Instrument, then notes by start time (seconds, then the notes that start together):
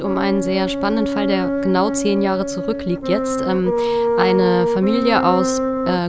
bassoon
0.00 C#4
3.00 C4
3.63 A#3
4.79 C4